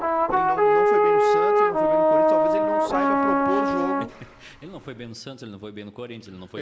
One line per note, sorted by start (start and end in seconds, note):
0.00 0.29 E4
0.31 0.57 F#4
0.57 1.73 G#4
1.73 2.89 D#4
2.91 4.08 C#4